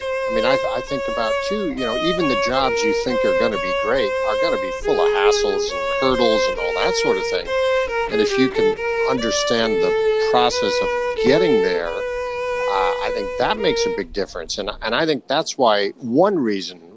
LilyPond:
\new Staff \with { instrumentName = "violin" } { \time 4/4 \tempo 4 = 137 c''2 cis''2 | dis''4 cis''8. c''16 ais'4 c''4 | cis''4 c''2 gis'4~ | gis'4 cis''4 c''4 ais'4~ |
ais'4 c''4 ais'8 gis'8 g'8 a'8 | ais'4 d''4 a'2 | b'4. a'4. b'4~ | b'2. ais'4 | }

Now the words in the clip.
I mean, I, th- I think about too, you know, even the jobs you think are going to be great are going to be full of hassles and hurdles and all that sort of thing. And if you can understand the process of getting there, uh, I think that makes a big difference. And, and I think that's why one reason